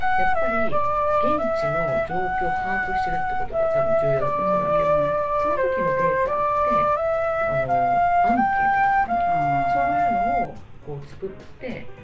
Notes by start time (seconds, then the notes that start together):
0.00 F#5
0.35 E5
0.70 D5
1.38 E5
2.08 F#5
3.51 E5
4.20 D5
5.57 C5
6.27 D5
6.96 E5
7.67 F5
8.36 G5
9.07 F5